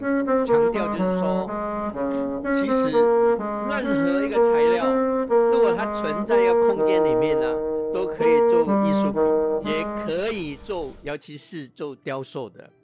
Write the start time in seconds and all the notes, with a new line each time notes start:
0.00 C#4
0.26 C4
0.46 A#3
0.73 G#3
0.97 F#3
1.46 G#3
1.93 C#3
2.43 C#4
2.66 C4
2.92 A#3
3.38 G#3
3.82 C#4
4.33 A#3
4.79 C4
5.29 A#3
5.77 G#3
6.28 A#3
6.75 D#3
8.17 A#3
8.65 G3
9.13 D#3
9.63 G#3